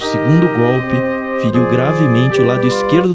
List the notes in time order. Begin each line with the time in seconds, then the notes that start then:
0.00 D#4 G4 A#4 D#5
0.74 C4 C5
1.52 F3 G#4 D5
2.29 G3 G4 B4
2.69 F4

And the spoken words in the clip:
segundo golpe feriu gravemente o lado esquerdo